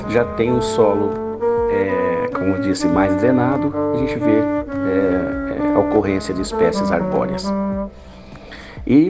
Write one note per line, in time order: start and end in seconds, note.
0.00 0.44 G#3
0.44 1.37 A3
1.39 1.86 A#3
1.86 2.30 B3
2.30 2.76 C#4
2.78 3.71 D4
3.71 4.17 D3
4.19 4.65 D4
4.66 5.56 C#4
5.56 6.02 D4
6.02 6.48 G#3
6.50 6.72 A3
6.72 6.96 G3
6.98 7.41 F#3
7.41 7.88 G3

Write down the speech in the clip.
já tem um solo, é, como eu disse, mais drenado e a gente vê é, é, a ocorrência de espécies arbóreas. E